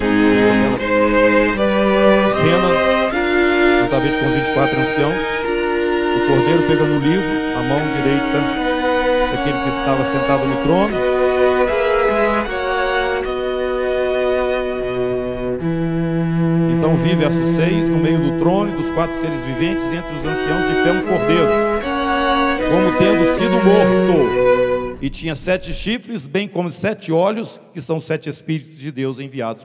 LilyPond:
<<
  \new Staff \with { instrumentName = "violin" } { \time 4/4 \tempo 4 = 77 gis'4 c''4 d''4 dis''4 | f''4 g''4. gis''8 ais''4~ | ais''4 fis''2.~ | fis''2 dis''4 e''4 |
fis''4 dis''2. | gis''1~ | gis''2 fis''4 e''4 | fis''4 dis''4 cis''4 b'4 | }
  \new Staff \with { instrumentName = "violin" } { \time 4/4 dis'4 c''4 b'4 c''4 | ais'1~ | ais'2. b'4 | cis''2 b'2 |
cis''4 b'2.~ | b'1~ | b'1 | cis''4 b'4 ais'4 b'4 | }
  \new Staff \with { instrumentName = "viola" } { \time 4/4 c'4 dis'4 g'2 | f'4 dis'2 f'4~ | f'4 dis'2. | cis'2 fis'4 gis'4 |
fis'1 | e'1~ | e'2 fis'4 gis'4 | cis'4 dis'8 e'8 fis'2 | }
  \new Staff \with { instrumentName = "cello" } { \time 4/4 gis,4 gis4 g4 c'4 | d'4 dis'2 d'4~ | d'4 dis'4 cis'4 b4 | ais2 b4 ais8 gis8 |
ais4 b2 b,4 | e1 | e'2 dis'4 gis4 | ais4 b4 fis4 b,4 | }
>>